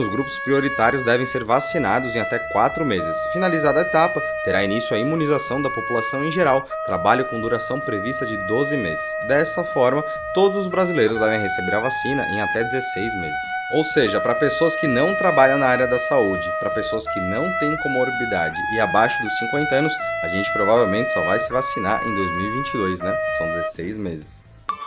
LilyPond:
\new Staff \with { instrumentName = "trumpet" } { \time 4/4 \tempo 4 = 81 cis''2 e''2 | dis''2. cis''4~ | cis''4 dis''2.~ | dis''2~ dis''8 e''8 fis''4 |
gis''4 fis''2 dis''4~ | dis''2. e''4 | fis''4 gis''4 fis''4 e''4 | dis''4 cis''2 dis''4 | }